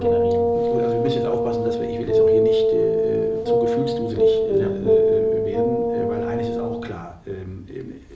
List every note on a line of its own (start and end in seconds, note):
0.00 2.07 A#3
2.07 3.45 A3
3.45 4.14 A#3
4.16 4.48 A3
4.48 4.82 G3
4.84 5.52 A3
5.52 6.88 A#3